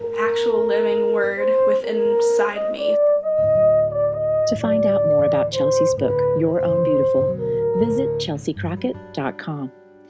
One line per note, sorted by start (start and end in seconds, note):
0.00 1.36 A#4
1.36 1.82 C5
1.82 2.52 A#4
2.53 2.76 D#5
2.77 3.22 D5
3.22 3.91 D#5
3.91 4.13 D5
4.13 4.59 D#5
4.60 5.52 D5
5.52 5.98 C5
5.98 6.44 B4
6.45 7.38 C5
7.38 8.30 A#4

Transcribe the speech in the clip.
actual living word within inside me. To find out more about Chelsea's book, Your Own Beautiful, visit chelseacrockett.com.